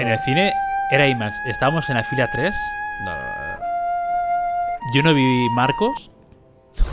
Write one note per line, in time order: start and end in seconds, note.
0.00 1.17 G5
1.17 3.57 G#5
3.58 4.78 F5
4.79 5.97 A#5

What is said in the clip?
En el cine era IMAX. Estábamos en la fila 3. No, no, no. Yo no vi Marcos.